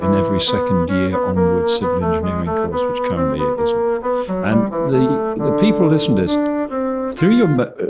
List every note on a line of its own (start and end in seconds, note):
0.00 0.44 E3
0.45 0.87 B3
0.87 1.10 C#4
1.11 1.33 B3
1.35 1.80 A#3
1.80 2.00 B3
2.00 2.21 A3
2.21 2.43 G#3
2.45 2.68 A3
2.71 3.15 B3
3.15 3.37 C4
3.37 3.56 B3
3.56 4.01 A#3
4.01 4.24 B3
4.27 4.49 F#3
4.49 4.70 G3
4.70 4.91 E3
4.91 5.35 A3
5.37 6.25 D3
6.25 6.69 D4
6.69 7.14 C4
7.17 7.60 F4